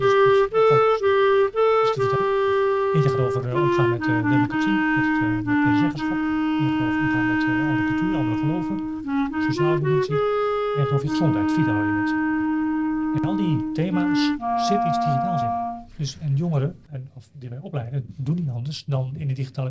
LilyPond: \new Staff \with { instrumentName = "clarinet" } { \time 4/4 \tempo 4 = 121 g'4 a'4 g'4 a'4 | g'2. f'4 | dis'8 d'8 dis'2 d'4 | dis'1~ |
dis'2~ dis'16 cis'8 dis'8 f'8 fis'16~ | fis'16 gis'2 dis'4.~ dis'16~ | dis'1 | d'4 ais2. | }